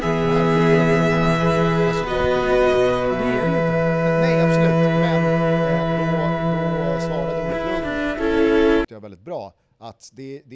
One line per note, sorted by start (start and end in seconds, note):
0.00 2.03 E3
0.00 1.37 B3
0.00 1.36 G#4
0.00 2.06 E5
1.38 2.06 G#4
1.38 8.17 B4
2.03 2.71 B3
2.03 3.41 F#4
2.03 3.08 D#5
2.73 3.41 B2
3.08 8.85 E5
3.41 7.50 E3
3.41 8.19 G#4
7.52 7.83 E4
7.83 8.17 D4
8.17 8.85 C#4
8.17 8.85 E4
8.17 8.85 A4